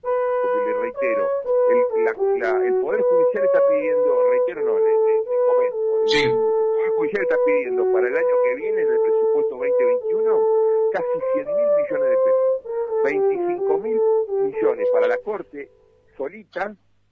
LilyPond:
\new Staff \with { instrumentName = "horn" } { \time 4/4 \tempo 4 = 126 b'2 cis''4 b'4 | a'8 g'8 fis'4 b'4 cis''4 | b'4. a'4. b'4 | a'2. b'4 |
fis'4 b'4 a'2 | b'4 a'2 b'8 c''8 | d''4 c''4. ais'8 a'8 g'8 | f'8 g'8 a'4 g'8 a'8 b'4 | }